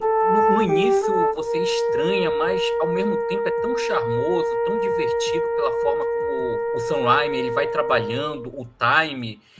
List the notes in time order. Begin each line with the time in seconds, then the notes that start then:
0.01 A4
0.68 G4
1.01 A4
1.36 A#4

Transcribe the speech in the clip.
no, no, início você estranha, mas ao mesmo tempo é tão charmoso, tão divertido pela forma como o Sam Raimi ele vai trabalhando, o time.